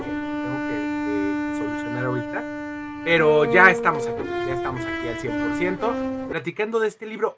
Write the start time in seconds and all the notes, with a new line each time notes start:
0.00 D4
3.15 A#3
4.21 F4
4.74 E4
5.26 D4
5.78 C4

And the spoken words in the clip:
que, que tengo que, que, solucionar ahorita. Pero ya estamos aquí, ya estamos aquí al 100%, platicando de este libro.